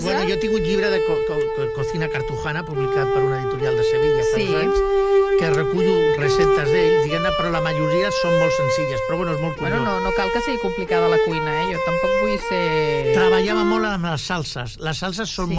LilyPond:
\new Staff \with { instrumentName = "violin" } { \time 4/4 \tempo 4 = 138 a'1~ | a'2~ a'16 g'4.~ g'16~ | g'16 a'2 g'4.~ g'16~ | g'4~ g'16 a'4 g'4 a'8.~ |
a'16 d''4 c''2~ c''8.~ | c''2 ais'2~ | ais'4 a'4 ais'4 c''4~ | c''8 ais'4. a'4 f'4 | }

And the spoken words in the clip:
Sí, bueno, jo tinc un llibre de co co co cocina cartujana publicat per una editorial de Sevilla fa Sí. dos anys que recullo receptes d'ells, diguem-ne, però la majoria són molt senzilles, però bueno, és molt curiós. Bueno, no, no cal que sigui complicada la cuina, eh? Jo tampoc vull ser... Treballava molt amb les salses. Les salses són Sí.